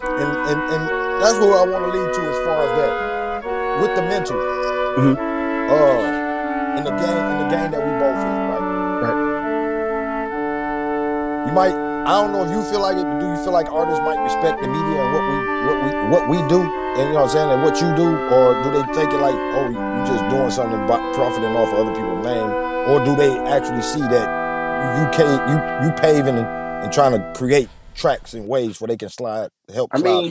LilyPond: <<
  \new Staff \with { instrumentName = "flute" } { \time 4/4 \tempo 4 = 70 b'4 cis''4 dis''4 f''4 | fis''4 d''4 e''4 fis''4 | e''8 fis''16 g''16 e''4 d''4 e''4 | fis''1 |
g''4 ais''4 a''2 | g''4 a''2 g''4~ | g''2 fis''2 | e''1 | }
  \new Staff \with { instrumentName = "oboe" } { \time 4/4 fis'2 b'2 | cis''4 b'4 a'2 | b'4 a'2.~ | a'1 |
ais'8 c''8 d''2~ d''8 c''8 | ais'4 e''4 d''8 c''8 b'4 | c''2 b'4. a'8 | g'1 | }
  \new Staff \with { instrumentName = "clarinet" } { \time 4/4 dis'4 fis'2 gis'4 | fis'2 e'4 d'8 cis'8 | d'4 cis'4 d'4. cis'8 | d'1~ |
d'4 g'2 fis'4 | g'2 fis'4 d'4 | e'2. dis'4 | b1 | }
  \new Staff \with { instrumentName = "bassoon" } { \time 4/4 b4 ais4 b4 ais8 gis8 | ais4 b4 cis'4 d'4 | g4 a8 g8 fis8 d8 a4 | d2. d'4 |
ais8 a8 g4 d'4. dis'8~ | dis'8 d'8 c'4 d'4 g4 | c'8 b8 a4 b4 b,4 | e1 | }
>>